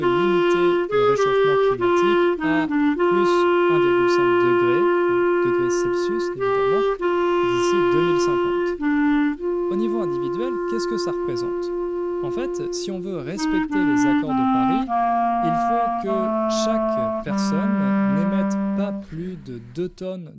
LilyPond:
\new Staff \with { instrumentName = "clarinet" } { \time 4/4 \tempo 4 = 101 f'4. gis'8 g'4 f'4 | dis'8 d'8 f'2.~ | f'2~ f'8. g'4 f'16~ | f'2~ f'8. d'4 f'16~ |
f'1~ | f'2~ f'8 dis'8 d'4 | c'4 ais2 a4~ | a4 g2. | }